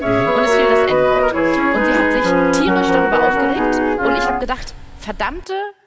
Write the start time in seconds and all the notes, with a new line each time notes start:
0.00 C#4 G#4 C#5 E5
0.25 B3
0.44 A#3 F#4
0.88 B3 B4 D#5
1.22 A#4
1.30 E3 E4 G#4 C#5
1.55 C#4
1.74 G#3 D#4 B4
2.21 F3 C#4
2.65 F#3 F#4 A#4
2.86 F3
3.10 D#3 B3 B4
3.30 C#3 C#4 A#4
3.52 B2 D#4 G#4
3.96 C#3 C#4 F4
4.20 B3